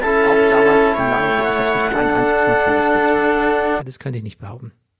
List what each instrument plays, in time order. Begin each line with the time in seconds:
0.00 cello C#4, trombone E4, viola A4, clarinet A5
0.93 cello A3, viola C#5, clarinet G5
1.43 clarinet F#5
1.91 cello D4, trombone D4, viola A4